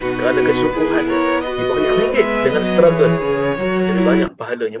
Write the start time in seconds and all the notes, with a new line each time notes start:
0.00 B2 D#4 F#4 B4
0.70 B3 E4 G#4
1.07 A#4 C#5
1.40 F#4 B4 D#5
1.78 A3
2.11 G#3 B3 E5
2.48 F#3 D#5
2.84 E3 G#4 C#5
3.21 C#3
3.57 F#3 F#4 A#4
3.95 E4